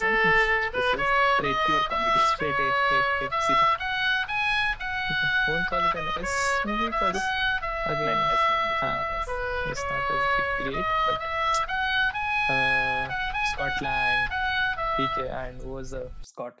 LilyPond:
\new Staff \with { instrumentName = "oboe" } { \time 4/4 \tempo 4 = 126 a'4. b'8 cis''4 dis''4 | e''4 cis''2 e''4 | fis''4 gis''4 fis''2 | e''8 dis''8 cis''4 dis''8 e''8 fis''4 |
e''2.~ e''8 b'8~ | b'8 cis''2 dis''4 e''8~ | e''8 fis''4 gis''2 fis''8 | gis''8 fis''8 gis''4 fis''4 e''4 | }